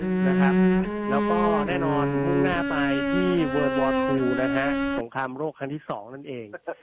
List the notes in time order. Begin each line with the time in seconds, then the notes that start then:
0.00 F#3
0.84 G#3
1.69 C#3
2.54 C#4
3.37 C4
4.17 C#4